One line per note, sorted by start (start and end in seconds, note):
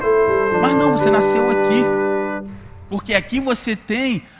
0.00 0.26 A3
0.00 0.49 E4
0.00 0.97 A4
0.00 0.98 C5
0.27 0.51 G3
0.49 0.75 F3
0.49 2.44 D4
0.75 0.99 D3
0.97 2.45 G3
0.97 2.43 G4
0.97 2.45 B4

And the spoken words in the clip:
Mas não, você nasceu aqui. Porque aqui você tem